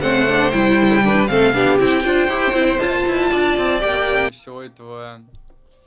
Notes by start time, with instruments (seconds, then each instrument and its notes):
0.00 cello A3, viola C4, violin C5 F#5
0.28 viola D4
0.50 cello G3, viola E4, violin G5
1.03 viola D4, violin B4
1.26 cello A3, viola C4, violin A4 F5
1.53 cello B3, viola D4, violin G4
1.78 cello C4, viola E4, violin G5
2.03 cello D4, viola F4, violin C5
2.28 cello E4, viola G4
2.52 cello C4, viola E4
2.79 cello F4, viola F4, violin A5
3.06 cello E4
3.29 cello D4, violin D5
3.57 cello C4
3.80 cello A#3, viola G4, violin G5